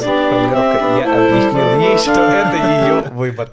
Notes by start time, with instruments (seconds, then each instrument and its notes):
0.00 bassoon B3, viola D4, saxophone G4, clarinet D5
0.52 viola C4, bassoon C4, clarinet E5
0.79 bassoon B3, viola D4
1.03 bassoon A3, viola E4, saxophone A4, clarinet C5
1.30 bassoon G3
1.52 bassoon F3, viola A3, clarinet D5
1.79 bassoon E3, clarinet E5
2.04 bassoon D3, viola D4, clarinet F5
2.53 bassoon A3, clarinet E5
2.76 viola C#4, saxophone G4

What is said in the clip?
нравится эта формулировка. Я объяснил ей, что это ее выбор.